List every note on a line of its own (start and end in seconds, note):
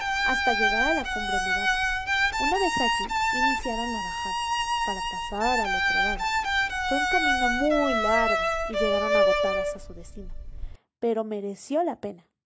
0.00 1.03 G5
1.04 2.06 F#5
2.06 2.31 G5
2.32 2.54 A5
2.54 3.05 A#5
3.09 3.60 A5
3.62 5.40 A#5
5.40 5.64 A5
5.64 6.16 G5
6.19 6.44 A5
6.44 6.69 G5
6.69 7.69 F#5
7.69 8.72 E5
8.73 9.75 D5